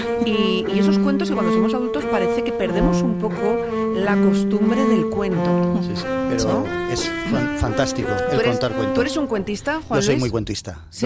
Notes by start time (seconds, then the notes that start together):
0.00 A#3
0.32 A3
0.67 G3
1.34 A3
2.01 A#3
2.67 F3
3.36 A#3
3.69 A3
4.05 G3
4.67 A3
5.34 F3
6.01 C4
6.65 F4
7.00 E4
7.33 D4
7.68 C4
8.02 B3
8.68 C4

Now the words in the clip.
Y, y esos cuentos que cuando somos adultos parece que perdemos un poco la costumbre del cuento. Sí, sí, pero es fan- fantástico el ¿Tú eres, contar cuentos. ¿Tú eres un cuentista, Juan Yo soy Luis? muy cuentista, ¿Sí?